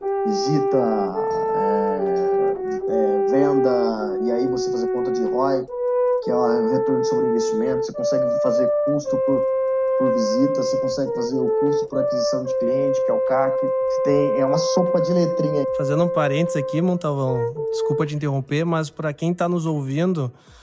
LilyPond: \new Staff \with { instrumentName = "horn" } { \time 4/4 \tempo 4 = 106 g'2 a'4. g'8~ | g'8 fis'8 g'2 fis'4~ | fis'2 b'4 a'4~ | a'2 d''2 |
c''2.~ c''8 ais'8 | a'4 d''4 c''2~ | c''1~ | c''2~ c''8 ais'8 a'4 | }